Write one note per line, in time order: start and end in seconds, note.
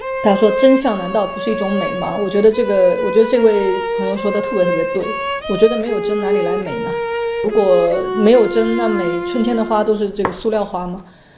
0.00 0.82 C5
0.82 2.49 C#5
2.52 3.34 B4
3.34 4.16 A#4
4.16 4.99 C5
5.02 5.41 C#5
5.41 5.83 D#5
5.86 6.65 G#4
6.65 7.48 A#4
7.49 7.91 G#4
7.91 8.32 F#4
8.32 9.98 F4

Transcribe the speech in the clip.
他说：“真相难道不是一种美吗？”我觉得这个，我觉得这位朋友说的特别特别对。我觉得没有真哪里来美呢？如果没有真，那每春天的花都是这个塑料花吗？